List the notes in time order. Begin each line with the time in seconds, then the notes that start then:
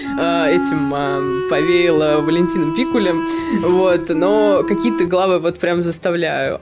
0.00 C#4
1.02 F#4
2.03 E4
4.09 D4
4.58 E4